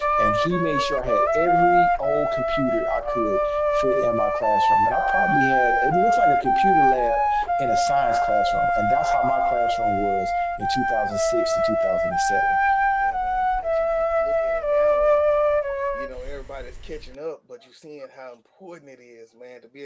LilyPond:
\new Staff \with { instrumentName = "flute" } { \time 4/4 \tempo 4 = 119 d''4 cis''4 d''8 e''8 f''4 | e''2 d''2~ | d''8. a''4 g''2 f''16~ | f''8. g''4 gis''4 f''4~ f''16~ |
f''1~ | f''4 g''4 e''2 | g''2 fis''4 e''4~ | e''4 d''2 cis''4 | }